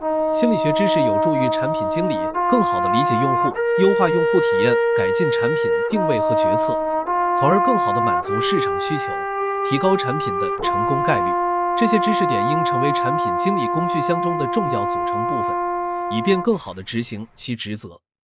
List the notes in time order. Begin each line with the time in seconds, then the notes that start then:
0.00 D#4
2.34 F4
3.55 A#4
5.91 D#4
7.06 F4
8.24 G4
10.61 F4